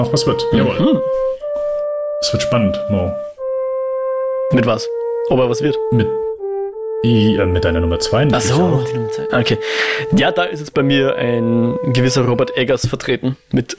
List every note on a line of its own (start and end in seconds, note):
0.00 0.67 A#4
0.71 1.38 C5
1.40 3.37 D5
3.37 4.70 C5
4.71 5.38 A#4
5.39 6.38 A4
6.38 6.72 G4
6.72 10.72 A4
10.73 12.73 B4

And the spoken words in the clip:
noch was wird. Jawohl. Mhm. Es wird spannend, Mo. Mit was? Ob er was wird? Mit, ja, mit deiner Nummer 2. Ach so, die Nummer 2. Okay. Ja, da ist jetzt bei mir ein gewisser Robert Eggers vertreten mit